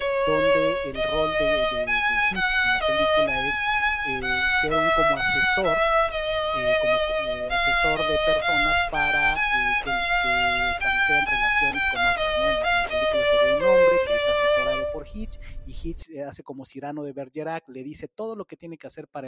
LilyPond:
\new Staff \with { instrumentName = "violin" } { \time 4/4 \tempo 4 = 128 cis''2 dis''2 | gis''4 fis''4 dis''4 gis''4~ | gis''4 fis''4 e''4 fis''4 | e''4 dis''2. |
f''4 dis''4 f''4 g''4 | gis''4 f''2 g''4 | gis''4 g''8 f''8 dis''4 f''8 dis''8 | d''4 c''4 d''2 | }